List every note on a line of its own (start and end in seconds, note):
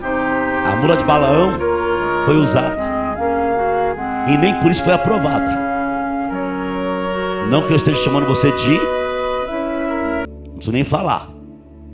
0.00 0.79 C3
0.00 1.55 D#4
0.00 1.19 G4
0.00 1.58 C5
0.80 1.59 C4
1.21 1.59 A4
1.55 1.99 A#3
1.55 2.34 F4
1.55 2.77 A#4
1.55 2.37 C#5
1.99 2.35 G#3
2.35 2.74 F#3
2.35 2.75 D#4
2.35 3.15 D#5
2.75 3.16 G#3
2.75 3.15 C4
2.75 6.28 G#4
3.15 3.95 A#3
3.15 3.55 C#4
3.15 3.94 F5
3.55 3.95 F#4
3.95 4.73 G#3
3.95 4.75 C4
3.95 4.74 F#5
4.73 5.52 C#4
4.73 7.10 C#4
4.73 6.33 F5
5.52 6.30 C#3
6.28 7.88 F#3
6.28 7.86 A#4
6.28 7.90 C#5
7.10 9.47 F#4
7.90 9.49 B3
7.90 9.88 B4
7.90 9.45 D#5
9.45 10.25 C#4
9.45 10.25 E4
9.45 10.24 E5
9.89 10.25 A#4